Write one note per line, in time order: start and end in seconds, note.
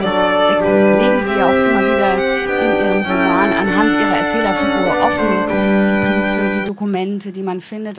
0.00 0.64 F#3
0.00 1.21 D4
0.00 0.61 A4
0.00 0.61 D5
0.61 1.23 G3
0.61 3.03 G4
0.61 1.24 B4
1.21 2.42 C4
1.21 2.44 C4
1.21 2.17 E5
2.17 2.46 F#5
2.45 3.04 B3
2.45 3.04 D4
2.45 3.65 G5
3.04 3.64 C#4
3.04 3.65 E4
3.04 4.90 A4
3.65 6.68 D4
3.65 4.55 D4
3.65 5.46 F#5
4.55 4.85 C#4
4.87 5.18 B3
4.87 5.18 D5
5.18 5.48 A3
5.18 5.48 C5
5.48 6.69 G3
5.48 6.69 B4
5.48 6.69 G5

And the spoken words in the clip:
Das legen Sie ja auch immer wieder in Ihrem Roman anhand Ihrer Erzählerfigur offen. Die Briefe, die Dokumente, die man findet.